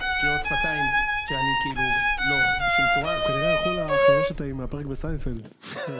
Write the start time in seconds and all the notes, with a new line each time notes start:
0.00 F#5
0.44 G#5
1.27 A#5
1.75 G#5
2.17 F#5
2.60 F5
3.04 D#5
3.88 C#5